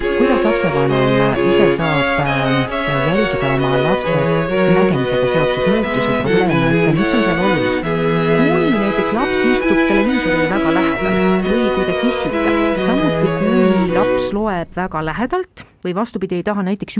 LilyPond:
<<
  \new Staff \with { instrumentName = "violin" } { \time 4/4 \tempo 4 = 134 cis''2 dis''4 cis''4 | f''4 gis''8 fis''8 e''4 fis''8 e''8 | dis''4 cis''2 dis''4~ | dis''4 e''4 fis''8 gis''4 fis''8~ |
fis''4. e''2~ e''8~ | e''8 fis''4 gis''4 fis''4 e''8~ | e''4. dis''2 e''8~ | e''8 dis''4 cis''4. b'4 | }
  \new Staff \with { instrumentName = "violin" } { \time 4/4 gis'4 ais'4 c''4 gis'4 | cis''4 dis''4 cis''2 | b'2 ais'4 b'4~ | b'2 a'8 b'8 gis'8 cis''8~ |
cis''8 b'8 fis'8 gis'2 b'8~ | b'1~ | b'8 ais'4 b'2~ b'8~ | b'2~ b'8 ais'8 fis'4 | }
  \new Staff \with { instrumentName = "viola" } { \time 4/4 f'4. fis'4 gis'8 f'4 | gis'2. fis'4~ | fis'4 gis'4 fis'2~ | fis'4 b4 e'2~ |
e'8 dis'4 b2 gis'8~ | gis'8 fis'4 e'4 dis'4 e'8~ | e'8 fis'2. e'8~ | e'8 fis'8 gis'4 fis'8. e'16 dis'4 | }
  \new Staff \with { instrumentName = "cello" } { \time 4/4 cis'8 c'8 ais4 gis4 cis4 | cis'4 c'4 cis'8 b8 ais4 | b4 e4 fis4 b4~ | b8 a8 gis4 fis8 e4 a8~ |
a8 b4 e2 e'8~ | e'8 dis'4 e'4 b4 cis'8~ | cis'8 fis4 b4 ais4 gis8~ | gis8 fis8 e4 fis4 b,4 | }
>>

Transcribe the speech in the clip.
kuidas lapsevanem ise saab äh, jälgida oma lapse nägemisega seotud muutusi, probleeme, et mis on seal olulist? Kui näiteks laps istub televiisorile väga lähedal või kui ta kissitab, samuti kui laps loeb väga lähedalt või vastupidi, ei taha näiteks